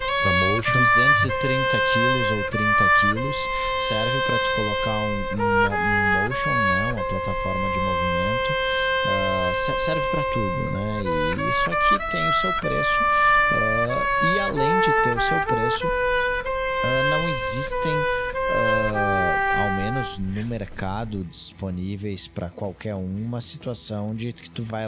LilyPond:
\new Staff \with { instrumentName = "oboe" } { \time 4/4 \tempo 4 = 95 cis''4 d''4 c''2 | d''4 c''2.~ | c''8 ais'8 gis'4 cis''4 c''4~ | c''1~ |
c''4. b'8 cis''8 d''8 e''4 | d''2 cis''4 a'4 | g'8 a'8 b'4 c''2 | b'4 c''4 g'2 | }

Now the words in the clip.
Pra motion. 230 quilos ou 30 quilos. Serve para tu colocar um, um, um, motion, né? Uma plataforma de movimento. Uh, serve para tudo, né? E isso aqui tem o seu preço. Uh, e além de ter o seu preço, uh, não existem uh, ao menos no mercado, disponíveis para qualquer um, uma situação de que tu vai